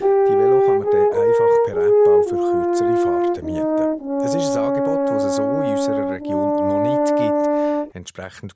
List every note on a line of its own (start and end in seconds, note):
0.00 0.83 G4
0.83 1.11 G#4
1.13 1.70 A#4
1.72 2.25 G#4
2.25 3.39 F4
3.42 3.98 D#4
3.98 6.19 C#4
6.19 7.89 D4